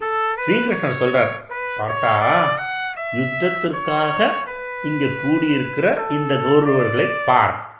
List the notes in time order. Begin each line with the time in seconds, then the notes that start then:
0.00 A4
0.36 B4
0.70 C#5
1.49 B4
1.87 C#5
2.20 D5
2.58 F#5
2.96 E5
3.71 C#5
4.46 B4
5.96 A4
6.65 D5